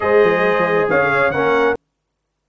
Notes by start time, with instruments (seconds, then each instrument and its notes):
0.00 tuba G#3, trombone G#4, horn C5, trumpet D#5
0.89 tuba C#4, horn C#5, trumpet F5
1.31 tuba A#3, trombone C#4, horn A#4, trumpet F#5